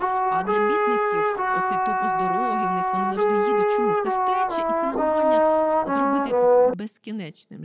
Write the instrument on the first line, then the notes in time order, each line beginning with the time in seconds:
trombone
0.00 F#4
0.46 G#4
1.37 F#4
3.16 G#4
4.05 F#4
4.49 E4
4.97 D#4
5.86 C#4
6.28 B3